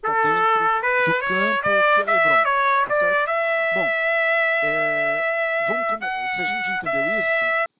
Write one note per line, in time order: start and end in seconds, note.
0.03 0.82 A4
0.82 1.21 B4
1.21 1.62 C#5
1.63 2.03 D5
2.06 2.44 E5
2.44 2.85 C#5
2.89 3.26 D5
3.26 6.00 E5
6.00 6.82 F#5
6.85 7.66 E5